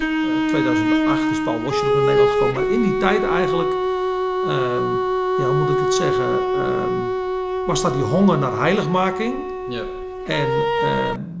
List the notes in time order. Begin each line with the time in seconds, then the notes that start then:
0.00 D#4
1.69 G#4
2.56 F#4
10.31 A#4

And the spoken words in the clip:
eh, 2008 is Paul Washer ook naar Nederland gekomen. Maar in die tijd eigenlijk, ehm, ja, hoe moet ik het zeggen, ehm, was dat die honger naar heiligmaking. Ja. En ehm,